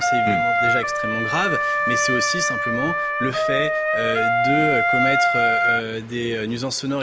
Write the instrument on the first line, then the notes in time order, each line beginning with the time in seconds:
trumpet
0.00 F5
0.82 D5
3.32 D#5
4.14 F5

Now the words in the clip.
si c'est évidemment mmh. déjà extrêmement grave, mais c'est aussi simplement le fait de commettre euh, des nuisances sonores